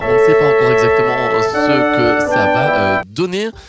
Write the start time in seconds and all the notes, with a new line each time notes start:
0.00 A3 A4 C#5 E5
1.52 D4 D5 F#5
2.25 B3 D4 G5
2.66 E4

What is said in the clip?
On ne sait pas encore exactement ce que ça va euh, donner.